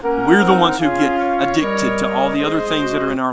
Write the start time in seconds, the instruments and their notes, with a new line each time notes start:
0.00 bassoon A#3, clarinet C#4, oboe A#4, flute F#5
0.37 bassoon C4, clarinet D#4
0.79 bassoon C#4, clarinet F4, oboe G#4, flute F5
1.19 oboe C#5
1.58 bassoon G3, clarinet A#4, flute D#5
2.36 bassoon G#3, clarinet G#4, oboe C5
2.78 clarinet F#4